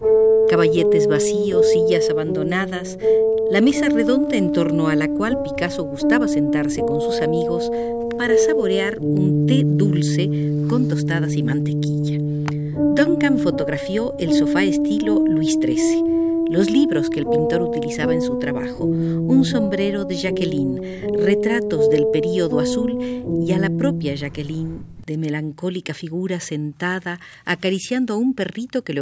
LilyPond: \new Staff \with { instrumentName = "tuba" } { \time 4/4 \tempo 4 = 80 a4 gis4 a4 fis4 | a4 d'2 cis'4 | d'4 ais2 a4 | d1~ |
d4 d'4 cis'4 d'4 | dis'4 e'2 ais4 | b4 e4 cis'4 fis4 | gis4 a4 b4 e4 | }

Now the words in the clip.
caballetes vacíos, sillas abandonadas, la mesa redonda en torno a la cual Picasso gustaba sentarse con sus amigos para saborear un té dulce con tostadas y mantequilla. Duncan fotografió el sofá estilo Luis XIII, los libros que el pintor utilizaba en su trabajo, un sombrero de Jacqueline, retratos del período azul y a la propia Jacqueline de melancólica figura sentada acariciando a un perrito que le